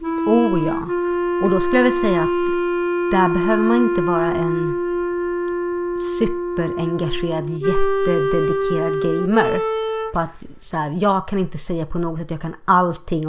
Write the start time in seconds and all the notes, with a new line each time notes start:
0.00 E4
0.85 F4
7.61 G4
9.29 A4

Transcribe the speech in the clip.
Oh ja. Och då skulle jag vilja säga att där behöver man inte vara en superengagerad, jättededikerad gamer. På att så här, jag kan inte säga på något sätt att jag kan allting